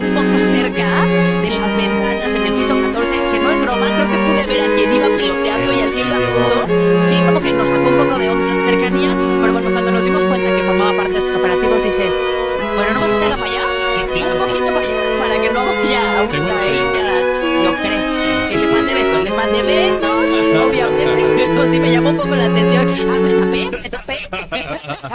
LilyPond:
<<
  \new Staff \with { instrumentName = "violin" } { \time 4/4 \tempo 4 = 81 gis'4 cis''4 dis''2 | cis''4 dis''8 cis''8 b'4 cis''4 | dis''4 cis''4 b'4 ais'4 | fis'4 cis''2 dis''4~ |
dis''4 e''4 fis''4 dis''4~ | dis''4 f''4 fis''4 gis''4~ | gis''8 fis''8 e''4 dis''4 cis''4 | b'2 cis''4 a'4 | }
  \new Staff \with { instrumentName = "violin" } { \time 4/4 dis'4 gis'4 ais'4 gis'8 fis'8 | f'4 ais'4 gis'4. fis'8~ | fis'4 gis'4 f'4 fis'4 | cis'4 fis'4 ais'4 b'4~ |
b'2 cis''4 b'4~ | b'2 cis''4 b'8 cis''8 | dis''4 gis'8 ais'8 c''4 cis''8 a'8~ | a'2 gis'4 fis'4 | }
  \new Staff \with { instrumentName = "viola" } { \time 4/4 c'4 cis'2 c'4 | cis'4 ais4 dis'4 cis'4 | b8 ais8 gis4 cis'2 | ais2 fis'2~ |
fis'4 gis'4 fis'2~ | fis'4 gis'4 fis'4. e'8 | dis'4 e'8 fis'8 gis'8 fis'8 e'4 | fis'4 e'4 cis'2 | }
  \new Staff \with { instrumentName = "cello" } { \time 4/4 fis4 f4 g4 gis4 | ais8 gis8 g4 gis4 ais4 | b4 f4 cis4 fis4~ | fis2. b4 |
ais4 gis4 ais4 b4 | a4 gis4 ais4 b4 | c'4 cis'4 gis4 a4 | dis4 e4 f4 fis4 | }
>>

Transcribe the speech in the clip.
un poco cerca de las ventanas en el piso 14, que no es broma, creo que pude ver a quien iba piloteando ¿En y al que iba junto. Sí, como que nos sacó un poco de onda la cercanía, pero bueno, cuando nos dimos cuenta que formaba parte de estos operativos, dices, bueno, nomás que se haga para allá. Sí, claro. Un poquito para allá, para que no vaya a una Yo creo. Sí, Sí, les mandé besos, les mandé besos, obviamente, pero sí me llamó un poco la atención. Ah, me tapé, me tapé.